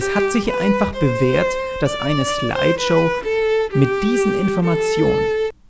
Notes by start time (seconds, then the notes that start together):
0.00 G4
0.46 B4
0.93 C5
1.84 D5
2.53 C5
2.76 B4
3.23 A4
3.70 G4
4.62 A4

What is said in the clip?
es hat sich einfach bewährt, dass eine Slideshow mit diesen Informationen